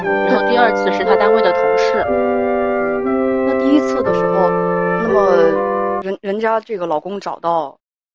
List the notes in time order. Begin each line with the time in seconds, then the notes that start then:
0.00 G3 D4 G5
0.06 B4
0.55 F5
1.02 A3 A4 C5
2.01 B3 G4 D5
3.02 C4 C5 E5
4.04 F3 A4 D5
5.04 G3 G4 B4
5.54 F4